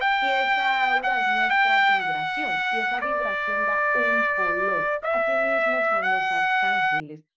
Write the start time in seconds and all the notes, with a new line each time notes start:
0.00 G5
1.02 F#5
1.50 G5
2.00 F#5
3.01 D5
5.02 E5
6.02 F#5